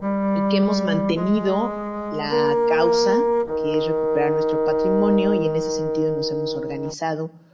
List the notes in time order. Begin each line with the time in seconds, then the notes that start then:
0.00 G3
1.15 G#3
2.29 A#3
3.47 D#3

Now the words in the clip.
y que hemos mantenido la causa que es recuperar nuestro patrimonio y en ese sentido nos hemos organizado